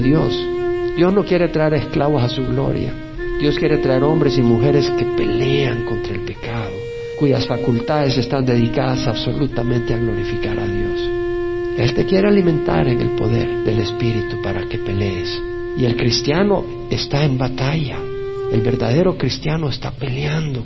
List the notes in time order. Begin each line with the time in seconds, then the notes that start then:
0.00 F4
1.07 D#4
3.17 F4
6.35 A#4
8.43 D#4
9.50 F4
17.92 G4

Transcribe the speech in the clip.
Dios. Dios no quiere traer esclavos a su gloria. Dios quiere traer hombres y mujeres que pelean contra el pecado, cuyas facultades están dedicadas absolutamente a glorificar a Dios. Él te quiere alimentar en el poder del Espíritu para que pelees. Y el cristiano está en batalla. El verdadero cristiano está peleando